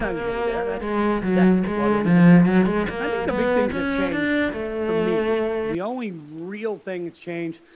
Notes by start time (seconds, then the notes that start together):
0.00 A#3
0.80 G#3
1.22 F#3
1.66 G#3
2.05 F3
2.45 F#3
2.65 G#3
2.89 A#3
3.28 B3
3.72 C#4
4.11 D4
4.52 A3